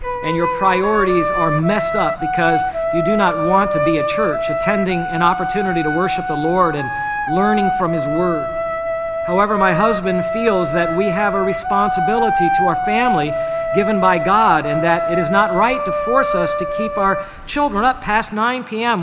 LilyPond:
\new Staff \with { instrumentName = "flute" } { \time 4/4 \tempo 4 = 111 b'4. cis''8 d''4 e''4 | fis''4 e''4 d''2 | e''4 fis''2.~ | fis''8 gis''4 fis''4 e''4.~ |
e''4. dis''4 e''4.~ | e''4. fis''4 g''4 fis''8~ | fis''8 e''2 fis''8 e''4~ | e''4 d''2. | }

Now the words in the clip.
and your priorities are messed up because you do not want to be a church, attending an opportunity to worship the Lord and learning from His Word. However, my husband feels that we have a responsibility to our family given by God and that it is not right to force us to keep our children up past 9 p.m.